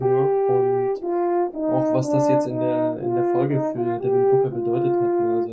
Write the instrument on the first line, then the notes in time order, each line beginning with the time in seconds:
horn
0.00 G4
1.02 F4
1.53 D#4
2.02 D4
2.48 D#4
3.00 F4
3.49 D#4
3.76 F4
3.99 G4
4.51 F4